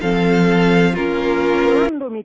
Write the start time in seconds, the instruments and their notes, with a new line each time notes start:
0.00 cello F3, viola C4, violin A4 F5
0.92 cello A#3, viola C#4, violin F4 A#4